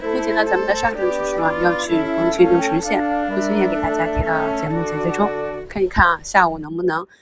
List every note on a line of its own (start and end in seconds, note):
0.00 0.96 A3
0.00 0.46 E4
0.00 0.94 A4
0.00 0.94 C5
0.46 0.93 A4
0.94 1.87 B3
0.94 1.87 D4
0.94 1.40 G4
0.94 1.88 D5
1.41 1.86 F4
1.86 2.34 C#4
1.86 2.33 E4
1.86 3.29 A4
1.86 2.38 E5
2.36 2.82 A3
2.36 2.83 C#4
2.36 2.57 F5
2.57 2.80 G5
2.82 3.27 D4
2.82 4.23 D4
2.82 3.30 F5
3.27 3.74 G3
3.27 3.73 A#4
3.27 4.70 E5
3.73 4.68 A3
3.73 5.61 A4
4.23 4.70 C#4
4.68 5.62 D3
4.68 5.64 F#4
4.68 5.64 D5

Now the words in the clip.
目前呢咱们的上证指数啊要去攻击六十日线，不行也给大家贴到节目简介中，看一看啊下午能不能